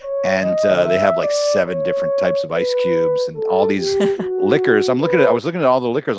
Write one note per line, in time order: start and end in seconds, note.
0.00 0.40 C#5
0.40 0.82 D#5
0.82 1.22 E5
1.22 1.64 D5
1.64 2.47 C#5
2.49 3.32 B4
3.34 3.76 A4
3.77 4.17 G4
4.17 4.99 F#4
4.99 5.39 B4